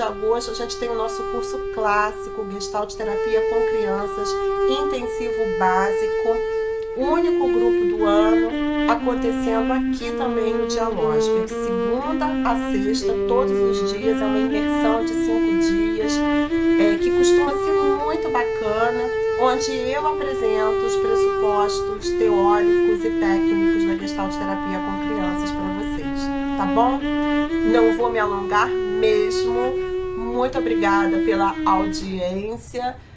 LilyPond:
\new Staff \with { instrumentName = "viola" } { \time 4/4 \tempo 4 = 60 g'2. a'4 | g'4 a'2 f'4 | e'8 d'8 c'4 ais4 a8 ais8 | c'4 g4 c'8 d'8 e'4 |
d'8 e'8 f'8 g'8 a'2 | g'2 f'4 e'4 | d'2 cis'4 d'8 e'8 | fis'2~ fis'8 e'4 dis'8 | }